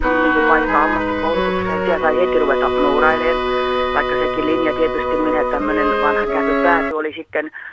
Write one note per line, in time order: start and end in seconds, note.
0.00 0.33 B3
0.00 1.28 D#4
0.00 0.66 F#4
0.00 1.31 B4
0.33 0.66 A#3
0.66 1.33 G#3
0.66 0.99 G#4
0.99 1.64 B4
1.31 1.98 F#3
1.31 5.60 F#4
1.31 1.97 C#5
1.64 1.96 A#4
1.96 4.95 B2
1.96 5.59 B4
1.96 6.26 D#5
4.95 5.59 B3
5.59 6.25 G#3
5.59 6.91 G#4
5.59 6.25 C5
6.26 6.91 C#4
6.26 6.91 C#5
6.26 6.91 E5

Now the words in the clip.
niin kuin paikka ammattikoulutukseen. Siellä sai heti ruveta muuraileen, vaikka sekin linja tietysti minä tämmöinen vanha käpy pääty oli sitten